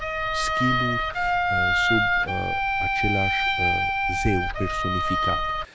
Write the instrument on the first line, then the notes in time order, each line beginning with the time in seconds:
oboe
0.00 D#5
1.14 F5
2.27 G5
4.54 D#5